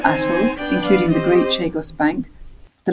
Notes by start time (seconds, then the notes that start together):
0.00 C4 D#4 C5 G#5
0.57 B3 D4 D5 G5
0.84 F5
1.08 C4 G4 C5 D#5